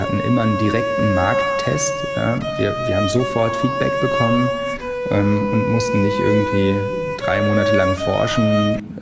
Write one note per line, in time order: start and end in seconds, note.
0.00 2.40 C#5
2.41 3.18 D#5
3.18 4.78 C#5
4.80 7.20 B4
7.20 7.97 C#5
7.97 8.77 D#5